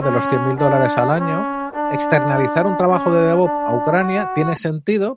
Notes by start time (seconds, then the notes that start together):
0.01 C#4
0.57 D4
1.17 C#4
1.73 D4
2.88 C#4
3.43 D4
3.99 F#4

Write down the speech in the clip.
de los 100.000 dólares al año, externalizar un trabajo de DevOps a Ucrania tiene sentido